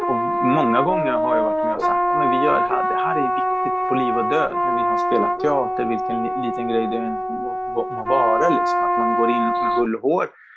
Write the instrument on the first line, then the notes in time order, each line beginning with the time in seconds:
trombone
0.00 F4
0.88 D#4
1.81 F4
2.69 F#4
4.49 F4
5.37 F#4
8.05 F4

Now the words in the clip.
Och många gånger har jag varit med och sagt att vi gör det här, det här är viktigt på liv och död. När vi har spelat teater, vilken liten grej det än må vara. Liksom. Att man går in med hull och hår